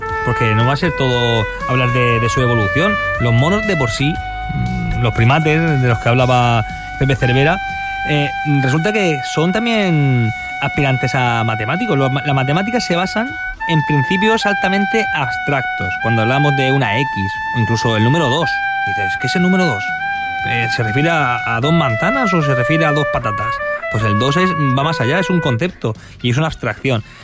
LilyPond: \new Staff \with { instrumentName = "trumpet" } { \time 4/4 \tempo 4 = 75 a'4 b'4 cis''4 d''4 | e''4 fis''2.~ | fis''4 g''2 fis''4~ | fis''1~ |
fis''4 a''4 g''4 fis''4 | g''4 a''2 g''4 | fis''4 g''4 fis''4 e''4 | d''4 cis''8 d''16 e''16 cis''4 b'4 | }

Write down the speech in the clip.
porque no va a ser todo hablar de, su evolución. Los monos de por sí, mm, los primates de los que hablaba Pepe Cervera, eh, resulta que son también aspirantes a matemáticos. Las matemáticas se basan en principios altamente abstractos. Cuando hablamos de una X, o incluso el número 2, dices, ¿qué es el número 2? Eh, ¿Se refiere a, dos manzanas o se refiere a dos patatas? Pues el 2 va más allá, es un concepto y es una abstracción.